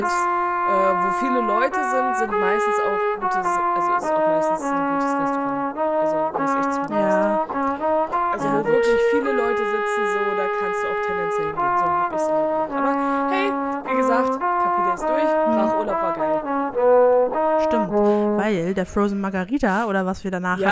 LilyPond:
\new Staff \with { instrumentName = "trombone" } { \time 4/4 \tempo 4 = 104 f'2. fis'4 | gis'4. fis'8 f'4 dis'4 | cis'2 dis'4 cis'4 | dis'4 cis'8 dis'8 f'8 cis'8 ais'4 |
gis'1 | f'4 dis'4 cis'2 | c'4 f'4 dis'4. e'8 | dis'8 cis'8 b4 dis'4 gis4 | }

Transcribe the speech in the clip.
ist. Äh, wo viele Leute sind, sind meistens auch gutes, also ist auch meistens ein gutes Restaurant. Also weiß ich zumindest. ja. Also Ja, wo gut. wirklich viele Leute sitzen, so, da kannst du auch tendenziell hingehen. So habe ich es immer gemacht. Aber hey, wie gesagt, Kapitel ist durch. Hm. Brachurlaub war geil. Stimmt, weil der Frozen Margarita oder was wir danach Ja.